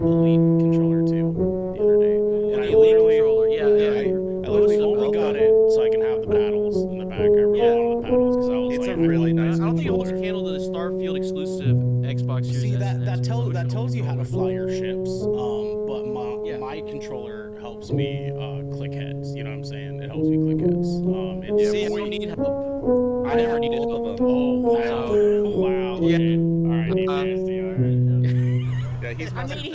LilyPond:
\new Staff \with { instrumentName = "tuba" } { \time 4/4 \tempo 4 = 67 e4. fis8 gis4 a4 | gis8 fis8 gis4 a4 gis8 fis8 | gis8 ais8 b4 e4 fis4~ | fis4 b,2. |
fis4 gis2. | cis2~ cis8 dis8 f8 fis8 | gis4 cis'8 b8 ais4 b8 ais8 | gis8 fis8 e4 fis4 b,4 | }